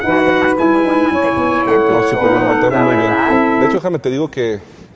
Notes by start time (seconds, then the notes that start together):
0.00 D#4 B4 F#5
0.06 F#4
0.56 E4 G#5
0.83 D#4
1.11 C#4 C#5
1.36 B3
1.66 A3 F#5
2.16 B3 D#4 B4
2.44 A4
2.70 C#4 E4 G#4 E5
3.22 C4 A4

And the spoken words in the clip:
Pero además con muy buen mantenimiento. No, súper bien, lo mantenemos muy verdad. bien. De hecho, déjame te digo que